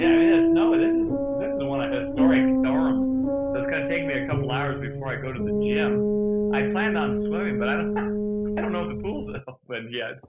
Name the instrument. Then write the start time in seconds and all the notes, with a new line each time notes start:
tuba
0.00 E4
1.09 C#4
2.16 C4
3.22 C#4
4.31 C#3
5.37 G#3